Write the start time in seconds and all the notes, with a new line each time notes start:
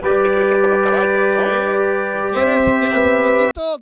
0.01 G3 G4 B4 D5
2.33 C4 C5 E5
2.93 B4